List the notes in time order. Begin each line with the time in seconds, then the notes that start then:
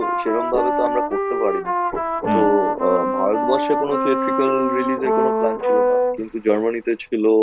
0.00 F4
0.26 E4
0.56 D4
1.10 G4
1.65 F4
1.95 E4
2.24 D4
2.77 C4
3.31 D4
3.89 C4
5.03 A3
5.60 B3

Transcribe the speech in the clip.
সেরকম ভাবে তো আমরা করতে পারিনি। তো ভারতবর্ষে কোনো থিয়েট্রিক্যাল রিলিজের কোনো প্ল্যান ছিল না কিন্তু জার্মানিতে ছিল